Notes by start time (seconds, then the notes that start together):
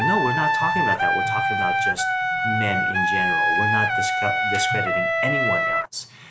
0.00 A5
0.98 G5
1.96 F#5
2.93 G#5
3.89 F#5
4.86 E5